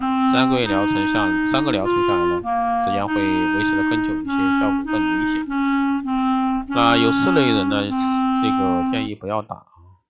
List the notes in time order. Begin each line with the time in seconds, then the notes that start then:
0.00 C4
0.62 D#4
1.82 F4
2.42 A#3
3.05 D#4
4.24 C#4
4.83 D#4
5.46 C#4
6.03 C4
6.67 C#4
7.87 C4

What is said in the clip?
三个月疗程下，三个疗程下来呢，时间会维持的更久一些，效果更明显。那有四类人呢，这个建议不要打啊。